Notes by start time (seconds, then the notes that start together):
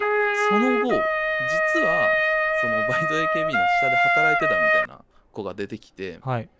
0.00 G#4
0.89 D#5
3.52 F5
4.40 D#5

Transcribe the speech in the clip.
その後実は そのバイト AKB の下で働いてたみたいな子が出てきてはい。